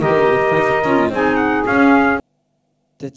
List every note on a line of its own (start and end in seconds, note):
0.00 0.56 D#3
0.00 0.83 G4
0.00 1.10 A#4
0.00 1.11 D#5
0.57 0.83 D#4
0.83 1.09 C#4
0.83 1.12 F4
1.09 1.64 C4
1.09 1.66 D#4
1.09 2.20 G#4
1.09 1.35 G#5
1.35 1.63 F#5
1.66 2.20 C#4
1.66 2.20 F5